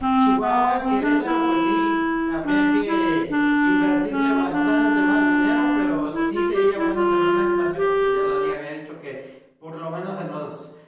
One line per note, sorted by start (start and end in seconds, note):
0.01 0.40 C4
0.40 0.81 B3
0.81 1.01 C4
1.01 1.22 D4
1.24 2.43 E4
2.43 2.84 D4
2.85 3.26 E4
3.29 4.08 D4
4.08 4.49 C#4
4.50 6.12 D4
6.12 6.32 E4
6.33 6.52 F4
6.52 6.73 G4
6.76 6.93 E4
6.93 7.75 F4
7.75 8.56 G4